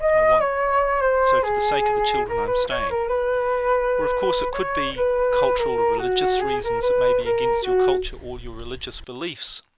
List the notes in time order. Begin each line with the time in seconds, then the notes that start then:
0.00 D#5
0.40 C#5
1.02 C5
1.43 G#4
2.28 A#4
2.46 B4
2.69 C#5
2.90 A#4
3.08 B4
4.52 C#5
4.96 B4
5.58 A#4
5.98 F#4
6.40 G#4
6.63 A#4
6.81 B4
7.24 A#4
7.62 F#4